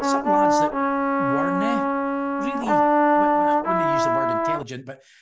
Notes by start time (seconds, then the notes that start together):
0.00 C#4
0.23 D4
0.71 C#4
2.67 D4
3.64 E4